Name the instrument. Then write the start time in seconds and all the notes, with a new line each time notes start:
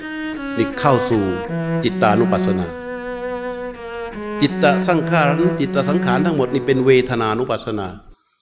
cello
0.00 D#4
0.36 C#4
0.73 B3
1.14 A#3
1.48 E3
1.88 F#3
2.62 B3
3.75 A#3
4.14 G#3
4.49 F#3
4.86 E3
5.62 F#3
6.38 B2